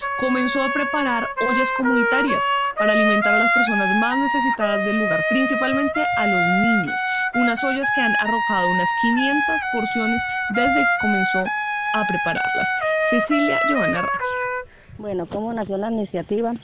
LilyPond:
\new Staff \with { instrumentName = "trumpet" } { \time 4/4 \tempo 4 = 131 cis''2. c''4 | ais'4 cis''4 dis''4 f''4 | gis''4 ais''4 dis''2~ | dis''4 f''2 fis''4 |
f''8 fis''8 gis''4 ais''2 | gis''4 fis''2 f''4 | fis''4 gis''2 fis''4 | dis''4 e''4 dis''8 cis''8 b'4 | }